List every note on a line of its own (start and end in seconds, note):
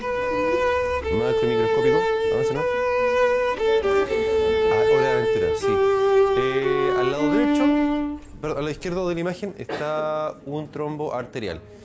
0.00 1.02 B4
1.03 2.55 A4
2.55 3.56 B4
3.58 3.82 A4
3.82 4.07 G4
4.08 5.60 A4
5.60 6.62 G4
6.63 7.14 F#4
7.16 8.18 D4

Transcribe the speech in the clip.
Macromicroscópico, avance nomás. Ah, hora de aventura, sí. Eh, al lado derecho, perdón, a la izquierda de la imagen está un trombo arterial